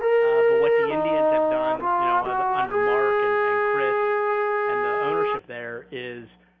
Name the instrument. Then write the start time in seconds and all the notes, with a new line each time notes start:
trombone
0.00 A#4
0.89 D#4
1.79 F4
2.24 F#4
2.70 G#4